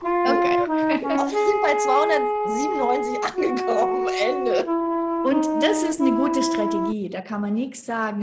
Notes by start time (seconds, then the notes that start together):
0.02 F4
0.66 D#4
1.00 C#4
1.32 G#4
3.33 F#4
4.63 E4
5.28 D#4
5.95 E4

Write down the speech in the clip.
Okay. Wir sind bei 297 angekommen. Ende. Und das ist eine gute Strategie, da kann man nichts sagen.